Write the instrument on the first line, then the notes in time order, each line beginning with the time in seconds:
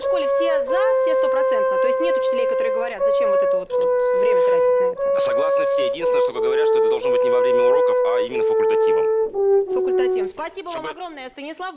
horn
0.00 C#5
0.66 C5
2.97 C#5
3.69 B4
4.96 C#5
5.99 B4
6.35 A4
7.01 B4
8.31 A4
9.33 G4
9.66 F#4